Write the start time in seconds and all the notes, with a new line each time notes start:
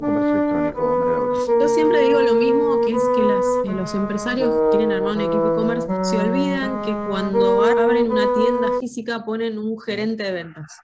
0.00 D4
0.74 B3
1.46 A#3
2.91 B3
3.66 G#3
4.38 D#3
5.14 E3
5.87 F#3
6.60 G#3
7.32 A#3
8.08 B3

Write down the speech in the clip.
comercio electrónico, María Laura? Yo siempre digo lo mismo, que es que las, eh, los empresarios quieren armar un equipo e-commerce, se olvidan que cuando abren una tienda física ponen un gerente de ventas,